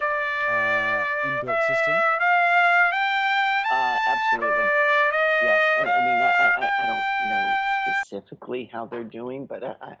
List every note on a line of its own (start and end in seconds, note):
0.00 1.46 D5
1.46 2.19 E5
2.19 2.92 F5
2.92 3.64 G5
3.64 4.37 A5
4.40 5.11 D5
5.11 5.84 D#5
5.85 6.58 F5
6.61 8.03 G5